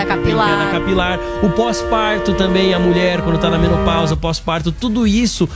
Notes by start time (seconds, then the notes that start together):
0.00 A#2 D4 F4 A#4
1.03 A#3 F4 A#4 D5
2.10 A3
3.11 G3 G4 D#5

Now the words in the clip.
que- que tem capilar. queda capilar, o pós-parto também, a mulher quando tá na menopausa, pós-parto, tudo isso